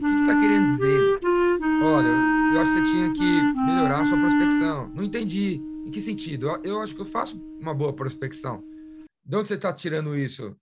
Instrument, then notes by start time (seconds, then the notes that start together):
clarinet
0.00 D4
0.78 G4
1.22 F4
1.59 D#4
3.15 D4
3.53 C4
3.96 D4
4.74 D#4